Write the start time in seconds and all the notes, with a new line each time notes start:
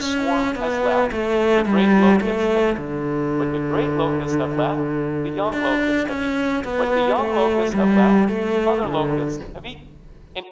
0.00 C#4
0.55 B3
1.11 A3
1.65 G3
2.20 A3
2.77 D3
5.52 D4
6.08 C#4
6.64 B3
7.16 A3
7.73 G3
8.28 A3
8.85 D3